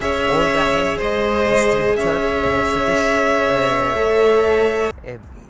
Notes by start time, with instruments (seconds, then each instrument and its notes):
0.00 cello C#4, viola G#4, violin C#5 E5
0.97 cello G#3, violin C5 D#5
1.96 cello C#4, violin C#5 E5
3.93 cello A3, viola A4